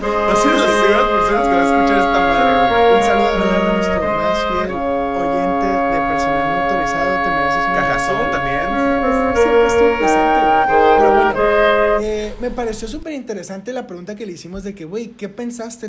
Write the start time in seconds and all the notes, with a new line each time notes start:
0.00 G#3 G#4 C5 D#5
1.31 C#4 C#5 F5
2.36 C4
2.68 A#3 A#4
2.98 G#3
3.34 F#3 D#5
4.00 G#3 G#4 C5
4.65 C#3 C#5 F5
8.69 C#4
9.01 C4
9.32 A#3 A#4
9.99 D#4 G5
10.67 D#3 G#4 C5
10.98 G4 A#4
11.34 G#3 G#4 C5 D#5